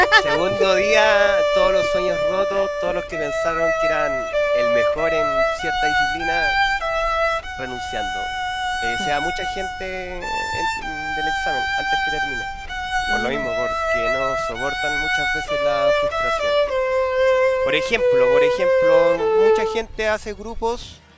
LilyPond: \new Staff \with { instrumentName = "violin" } { \time 4/4 \tempo 4 = 97 d''1~ | d''4 e''2 d''4 | e''4 fis''4 g''4 e''4 | fis''1~ |
fis''8 a''4 g''2~ g''8~ | g''8 fis''4 e''2 fis''8~ | fis''4 d''4 e''8 d''8 c''4~ | c''4 b'4 c''4 a'4 | }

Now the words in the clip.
Segundo día, todos los sueños rotos, todos los que pensaron que eran el mejor en cierta disciplina, renunciando. Eh, sea mucha gente en- del examen antes que termine. Por lo mismo, porque no soportan muchas veces la frustración. Por ejemplo, por ejemplo, mucha gente hace grupos